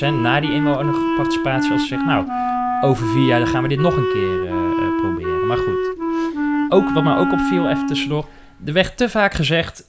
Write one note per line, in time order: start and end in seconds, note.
0.00 0.37 E4
0.39 0.76 D4
0.78 1.50 E4
1.50 1.87 D4
1.87 2.24 C#4
2.25 2.97 B3
2.97 3.71 E4
3.74 4.47 F#4
4.47 5.20 E4
5.20 5.94 F#4
5.96 6.32 E4
6.32 6.69 D4
6.69 8.17 C#4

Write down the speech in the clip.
Hè, na die inwonerparticipatie, als ze zegt... nou, over vier jaar dan gaan we dit nog een keer eh, eh, proberen. Maar goed. Ook, wat me ook opviel, even tussendoor... Er werd te vaak gezegd...